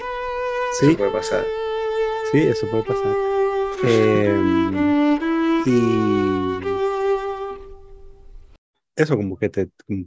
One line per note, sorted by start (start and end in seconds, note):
0.00 0.94 B4
0.99 2.85 A4
2.85 3.77 G4
3.77 4.24 F#4
4.25 4.72 E4
4.73 5.20 D4
5.20 5.67 E4
5.68 6.61 F#4
6.62 7.56 G4